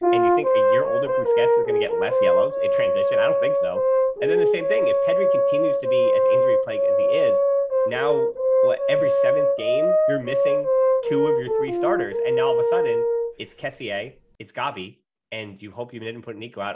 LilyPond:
\new Staff \with { instrumentName = "horn" } { \time 4/4 \tempo 4 = 144 f'4 c''4 cis''8 c''8 ais'4 | gis'8 ais'8 c''4 cis''2~ | cis''4 c''4 gis'4 cis''4~ | cis''2 c''2 |
cis''2~ cis''8 c''8 ais'4 | c''4 cis''2 dis''4~ | dis''8 cis''4 c''4 ais'4 a'8 | f'4 ais'2. | }